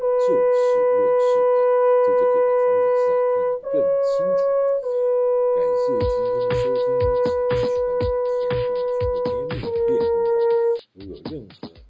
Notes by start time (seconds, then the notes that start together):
0.00 B4
3.63 C#5
4.83 B4
9.63 A#4